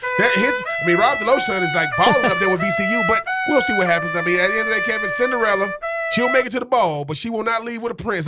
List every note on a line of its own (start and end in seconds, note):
0.02 0.65 B4
0.65 1.29 E5
1.30 1.91 F#5
1.91 2.56 D5
2.58 3.23 E5
3.26 3.85 F#5
3.85 5.79 D5
5.81 6.43 E5